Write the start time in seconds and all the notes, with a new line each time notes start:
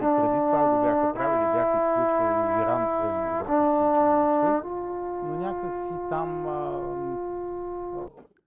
0.00 D4
1.14 E4
3.47 D4
4.62 F4